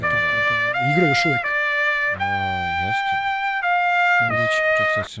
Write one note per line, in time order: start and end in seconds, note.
0.02 0.73 D5
0.73 1.43 F5
1.43 2.16 D5
2.19 3.62 G5
3.62 4.29 F5
4.29 5.02 D#5